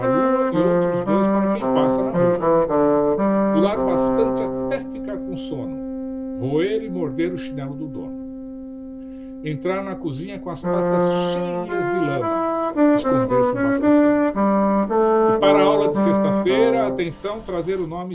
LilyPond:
\new Staff \with { instrumentName = "bassoon" } { \time 4/4 \tempo 4 = 113 c'4 f4 g4 c4 | f8 e8 d4 g4 c4~ | c4 c'2.~ | c'1~ |
c'1 | f2 f'4 e'4 | d'8 c'8 b8 cis'8 d'4 g4 | a4 d4 g4 c4 | }